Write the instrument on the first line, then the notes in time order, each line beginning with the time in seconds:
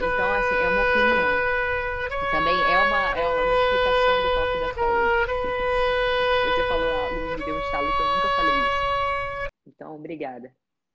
oboe
0.00 B4
2.10 C#5
3.15 B4
4.76 A#4
5.27 B4
7.39 C#5